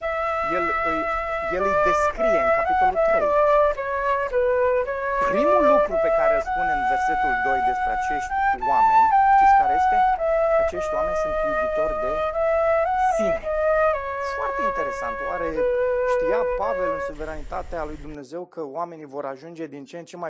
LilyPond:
\new Staff \with { instrumentName = "flute" } { \time 4/4 \tempo 4 = 112 e''2. d''4 | e''4 fis''8 e''8 d''4 cis''4 | b'4 cis''4 d''4 e''4 | fis''2.~ fis''8 g''8 |
a''4 g''4 fis''4 e''4 | dis''2. e''4 | fis''8 e''8 dis''4 cis''2~ | cis''4 b'2 cis''4 | }